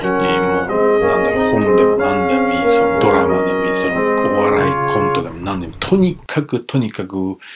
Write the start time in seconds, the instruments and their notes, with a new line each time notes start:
0.00 tuba F#3, trombone C#4, horn A#4, trumpet F#5
0.66 tuba G#3, trombone C4, horn G#4, trumpet D#5
1.00 tuba A#3, trombone C#4
1.33 tuba C4, trombone D#4
1.64 tuba G#3, trombone C4
1.97 tuba C#4, trombone C#4, trumpet F5
2.29 tuba C4
2.62 tuba A#3, horn A#4
2.96 tuba G#3
3.27 tuba F#3, trumpet D#5
3.93 tuba G#3, trombone C4, horn G#4
4.56 tuba C#3, trombone F4, trumpet C#5